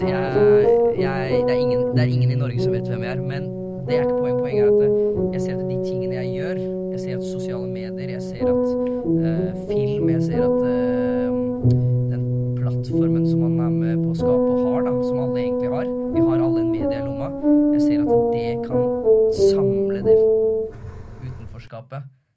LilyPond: \new Staff \with { instrumentName = "tuba" } { \time 4/4 \tempo 4 = 93 fis8 gis8 ais8 fis8 b4 b,4 | fis2 b4 gis4 | fis1~ | fis4 b4 e8 fis8 gis8 e8 |
b2 b,2 | e2 b2~ | b4 e'4 cis'4 d'4 | ais4 b8 a8 g4 a4 | }